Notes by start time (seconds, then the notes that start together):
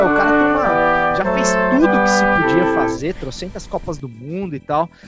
0.00 D3 D4 F#4 D5
0.60 E3 B3 G4
1.21 F#3 A3 A4 C5
1.78 G3 B3 G4 B4
2.39 C3 E4 A4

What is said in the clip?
O cara tem uma. Já fez tudo que se podia fazer, trocentas Copas do Mundo e tal,